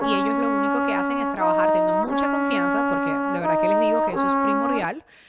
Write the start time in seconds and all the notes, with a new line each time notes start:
0.00 C#4
1.38 D#4
2.08 C#4
3.43 D#4
4.14 C#4